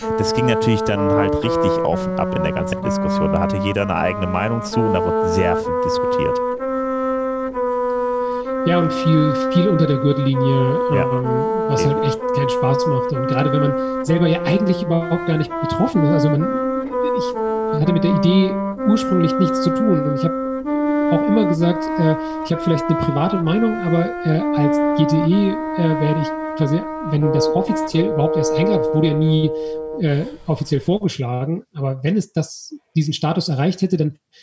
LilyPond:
\new Staff \with { instrumentName = "bassoon" } { \time 4/4 \tempo 4 = 64 a4 d8 e8 fis4 g4 | gis4 a4 b4 c'4 | b4 c'2 b4 | a4 b4 c'4 f4 |
f'8 e'8 d'8 c'8 b8 a8 g4 | c'2 d'4 dis'4 | e'4 f'4 d'4 dis'4~ | dis'4 dis8 dis'16 dis2~ dis16 | }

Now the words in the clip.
das ging natürlich dann halt richtig auf und ab in der ganzen Diskussion. Da hatte jeder eine eigene Meinung zu und da wurde sehr viel diskutiert. Ja, und viel, viel unter der Gürtellinie, ja. ähm, was Eben. halt echt keinen Spaß machte. Und gerade wenn man selber ja eigentlich überhaupt gar nicht betroffen ist, also man, ich hatte mit der Idee ursprünglich nichts zu tun. Und ich habe auch immer gesagt, äh, ich habe vielleicht eine private Meinung, aber äh, als GTE äh, werde ich quasi, wenn das offiziell überhaupt erst eingreift, wurde ja nie äh, offiziell vorgeschlagen, aber wenn es das, diesen Status erreicht hätte, dann